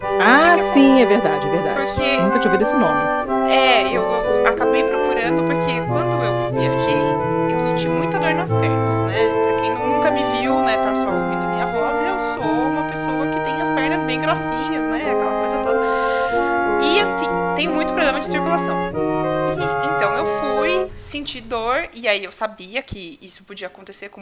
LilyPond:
<<
  \new Staff \with { instrumentName = "clarinet" } { \time 4/4 \tempo 4 = 92 d''2. e''8 fis''8 | g''4 e''4 d''4 c''4 | b'4 d''4 c''4 b'4~ | b'4 a'4 c''4 d''4 |
e''4 f''2 g''4~ | g''2. dis''4 | f''2. dis''4 | cis''4 dis''4 f''4 dis''4 | }
  \new Staff \with { instrumentName = "flute" } { \time 4/4 b'2. c''4 | d''4 g'4 a'8 b'8 e'8 fis'8 | gis'2 a'2 | gis'4 e'4 a'4. g'8~ |
g'4 gis'4 ais'2~ | ais'2. gis'4 | c''4 f'4 ais'4 dis'4 | gis'4 ais'8 c''8 cis''4. c''8 | }
  \new Staff \with { instrumentName = "saxophone" } { \time 4/4 g'1 | d'4 c'4. b8 c'8 d'8 | e'4 f'4 e'4. b8 | e'8 d'8 c'4 e'4 d'4 |
c'2 d'4 dis'4~ | dis'2. c'4~ | c'4 cis'2 c'4 | cis'4 fis'4 gis'4.~ gis'16 fis'16 | }
  \new Staff \with { instrumentName = "tuba" } { \time 4/4 g2. c'4 | b4 c'4 fis8 gis8 a4 | e4 b,4 c8 d8 e4~ | e4 a,4 a4 b4 |
c'4 f4 ais4 dis4~ | dis2 dis'4 gis4 | a4 ais8 gis8 fis8 f8 fis4 | f4 dis4 cis4 gis4 | }
>>